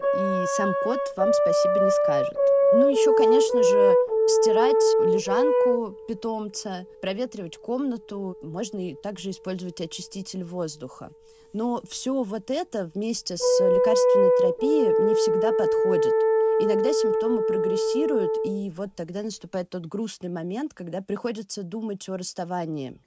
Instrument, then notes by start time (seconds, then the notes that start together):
horn
0.00 C#5
1.17 D5
2.34 C#5
2.92 A4
3.48 B4
4.08 A4
5.25 B4
5.81 A4
13.40 B4
14.58 A4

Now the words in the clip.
И сам кот вам спасибо не скажет. Ну, еще, конечно же, стирать лежанку питомца, проветривать комнату. Можно и также использовать очиститель воздуха. Но все вот это вместе с лекарственной терапией не всегда подходит. Иногда симптомы прогрессируют, и вот тогда наступает тот грустный момент, когда приходится думать о расставании.